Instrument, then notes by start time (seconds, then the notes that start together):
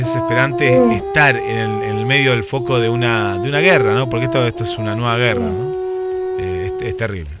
horn
0.01 E4
0.50 F4
0.99 G4
2.55 F4
3.51 G4
4.01 E4
4.54 F4
4.76 E4
5.04 F#4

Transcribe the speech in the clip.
desesperante Sí. estar en el, en el medio del foco de una, de una guerra, ¿no? Porque esto, esto es una nueva guerra, Sí. ¿no? Eh, es, es terrible,